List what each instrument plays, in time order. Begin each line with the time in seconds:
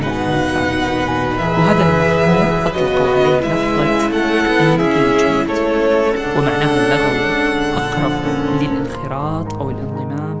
0.00 cello B2, viola D#4, violin B4 F#5
1.37 cello E3, viola G#4, violin E5
2.73 cello B3, viola F#4, violin D#5
3.40 cello G#3, viola E4, violin E5
4.10 cello A3, violin A4 F#5
4.47 cello B3
4.77 cello C#4, violin G#4 E5
5.46 cello A3, violin A4 C#5
6.16 cello D4, viola D4, violin F#5
7.53 cello D3
8.21 viola C#4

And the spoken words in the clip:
مفهوم ثالث وهذا المفهوم أطلقوا عليه لفظة engagement ومعناها اللغوي أقرب للانخراط أو الانضمام